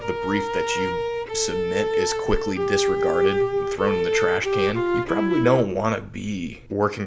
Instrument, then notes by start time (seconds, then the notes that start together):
violin
0.00 A#4
1.28 A4
2.55 G4
3.78 A4
4.44 G4
4.75 F4
5.08 E4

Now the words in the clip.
the brief that you submit is quickly disregarded, thrown in the trash can, you probably don't want to be working